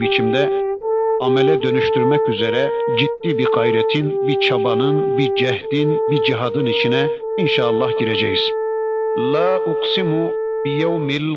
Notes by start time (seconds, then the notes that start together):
0.00 G4
0.81 A4
1.21 G4
1.59 A4
2.37 A#4
3.20 A4
4.00 G4
5.60 A4
6.42 A#4
7.19 A4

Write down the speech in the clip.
biçimde amele dönüştürmek üzere ciddi bir gayretin, bir çabanın, bir cehdin, bir cihadın içine inşallah gireceğiz. La uksimu bi yevmil